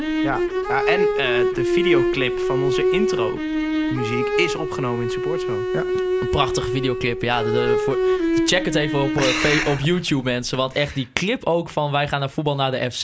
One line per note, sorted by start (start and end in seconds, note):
0.00 0.30 D#4
0.34 0.49 F4
0.50 0.64 F#4
0.64 1.23 G#4
1.23 1.53 F#4
1.55 2.15 F4
2.15 3.36 F#4
3.36 3.95 D#4
3.95 4.56 G#4
4.56 7.28 F#4
7.31 7.90 G#4
7.90 8.20 F#4
8.20 8.50 E4
8.54 9.75 D#4